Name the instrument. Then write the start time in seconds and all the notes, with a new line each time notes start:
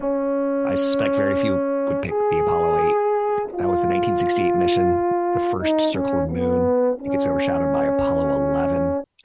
horn
0.00 C#4
2.07 G#4
3.52 F4
5.59 D#4
5.93 C#4
6.29 B3
6.98 C#4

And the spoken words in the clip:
I suspect very few would pick the Apollo 8. That was the 1968 mission, the first to circle the moon. It gets overshadowed by Apollo 11,